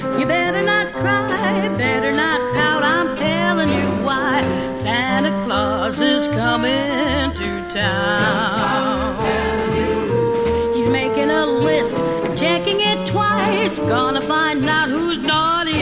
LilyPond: \new Staff \with { instrumentName = "bassoon" } { \time 4/4 \tempo 4 = 131 c'4 f4 c4 g4 | a4 b4 c'4 g4~ | g4 c2 g4 | c'4 d'4 dis'4 e'4 |
f'4 f2 c'4 | a2 ais2 | a4 ais4 e4 f4 | fis4 g4 d2 | }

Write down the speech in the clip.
you better not cry, better not pout. I'm telling you why Santa Claus is coming to town. He's making a list and checking it twice. Gonna find out who's naughty